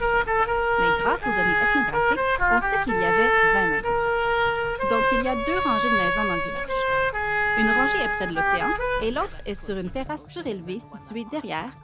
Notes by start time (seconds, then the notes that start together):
0.00 A#4
0.26 A4
0.47 A#4
1.21 G#4
1.92 A#4
2.16 C5
2.38 F4
2.60 G4
2.88 A4
3.83 A#4
4.78 C5
5.24 C#5
6.68 C5
7.13 G#4
8.35 G4
8.58 G#4
8.79 B4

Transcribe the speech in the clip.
sol. Mais grâce aux données ethnographiques, on sait qu'il y avait 20 maisons. Donc, il y a deux rangées de maisons dans le village. Une rangée est près de l'océan et l'autre est sur une terrasse surélevée située derrière